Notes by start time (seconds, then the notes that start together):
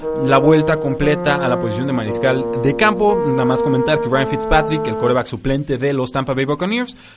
0.00 D#3
0.99 F3
2.04 A#2
3.07 A#3
4.11 A3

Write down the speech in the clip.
la vuelta completa a la posición de mariscal de campo. Nada más comentar que Ryan Fitzpatrick, el coreback suplente de los Tampa Bay Buccaneers,